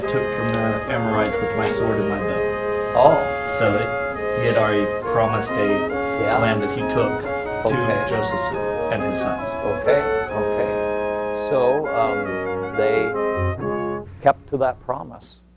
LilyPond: <<
  \new Staff \with { instrumentName = "trumpet" } { \time 4/4 \tempo 4 = 137 dis''2 f''2 | dis''2. f''4~ | f''4. dis''2 cis''8~ | cis''8 dis''4 f''4. fis''8 gis''8 |
fis''8 f''8 fis''8 gis''4 ais''4 gis''8~ | gis''2~ gis''8 fis''4 gis''8~ | gis''2. f''4 | dis''8 f''16 fis''16 f''4 dis''4 cis''4 | }
  \new Staff \with { instrumentName = "horn" } { \time 4/4 c''2 cis''2~ | cis''4 c''2 cis''4~ | cis''4. c''2 ais'8~ | ais'8 gis'2.~ gis'8~ |
gis'4. cis''2 c''8 | cis''8 dis''4 cis''2 c''8~ | c''2. gis'4 | ais'4 gis'4. fis'8 f'4 | }
  \new Staff \with { instrumentName = "trombone" } { \time 4/4 gis'2. ais'4~ | ais'4 gis'2.~ | gis'2.~ gis'8 f'8 | fis'8 f'8 dis'8 cis'2 dis'8~ |
dis'8 cis'8 dis'8 f'4 fis'8 f'8 dis'8~ | dis'8 gis'8 fis'8 e'4 a'4 dis'8~ | dis'2. cis'4~ | cis'2 c'4 gis4 | }
  \new Staff \with { instrumentName = "tuba" } { \time 4/4 gis2 cis'8 c'8 ais8 gis8 | g4 gis2 cis'4~ | cis'4. gis2 ais8~ | ais8 c'4 cis'2 c'8~ |
c'8 cis'4 cis4 fis4 gis8 | ais8 c'4 cis'8 b8 a4 gis8~ | gis2. cis'8 b8 | fis4 gis8 fis8 gis8 fis,8 cis4 | }
>>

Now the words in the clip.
took from the Amorites with my sword and my bow." Oh, So it, He had already promised a Yeah. land that he took to Okay. Joseph and his sons. Okay, okay. So um, they kept to that promise.